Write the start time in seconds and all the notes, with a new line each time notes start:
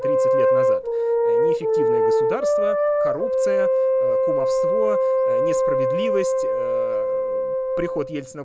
0.00 C5
0.83 A#4
1.60 A4
2.39 D5
3.19 C5